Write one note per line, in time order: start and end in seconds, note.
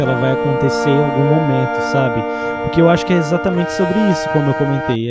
0.00 3.53 A#3
0.00 3.54 D4
0.00 4.95 A#4
0.00 3.56 F5
3.54 4.95 D#4
3.54 4.95 G5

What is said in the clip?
ela vai acontecer em algum momento, sabe? Porque eu acho que é exatamente sobre isso, como eu comentei.